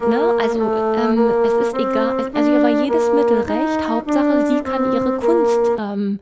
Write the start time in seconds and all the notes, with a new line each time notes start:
0.00 A#3
0.59 A3
1.15 A#3
1.72 C4
2.33 D4
2.87 A#3
3.46 D#4
4.06 D4
4.64 C4
5.20 A#3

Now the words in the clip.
Ne? Also ähm, es ist egal, also ihr war jedes Mittel recht. Hauptsache, sie kann ihre Kunst ähm,